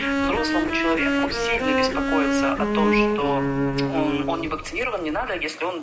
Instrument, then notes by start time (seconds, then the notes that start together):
cello
0.00 C#4
0.36 D#4
0.68 E4
0.97 C#4
1.31 A#3
1.59 C4
1.93 C#4
2.58 G#3
3.18 C#3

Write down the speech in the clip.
Взрослому человеку сильно беспокоиться о том, что он, он не вакцинирован, не надо, если он